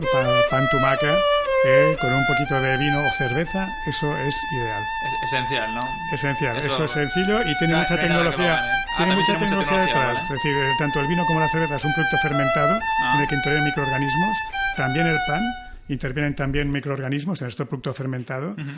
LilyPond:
\new Staff \with { instrumentName = "violin" } { \time 4/4 \tempo 4 = 122 c''8 d''8 e''4 d''4 c''4 | f''4 g''2 a''4~ | a''1~ | a''2 fis''2~ |
fis''4 g''4 ais''4 a''4~ | a''4 ais''4 a''2 | g''4 e''4 a''4 fis''4 | a''4. g''8 fis''2 | }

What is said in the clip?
El pa- pan, tumaca eh, con un poquito de vino o cerveza, eso es ideal. Es esencial, ¿no? Esencial, eso, Eso- es sencillo y tiene No- mucha no tecnología. Ah, tiene mucha tiene mucha tecnología detrás. vale. Es decir, tanto el vino como la cerveza es un producto fermentado Ah. en el que intervienen microorganismos. También el pan intervienen también microorganismos en este producto fermentado.